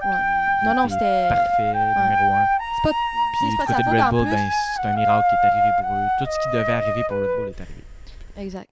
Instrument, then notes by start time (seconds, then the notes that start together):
flute
0.00 G5
0.89 F5
1.73 G5
2.59 A#5
3.67 G5
4.12 G#5
4.76 F#5
4.96 F5
5.81 F#5
6.24 D#5
7.09 B4